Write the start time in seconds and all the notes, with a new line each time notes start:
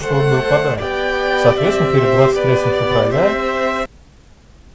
0.00 A3 A4 C5 F#5
0.77 B3 G4 D5 G5
1.56 C4 E5
1.96 C5
2.33 B3 B4 D5
2.72 D5
3.09 C4 C5 E5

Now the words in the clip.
чтобы был подарок. Соответственно, перед 23 февраля,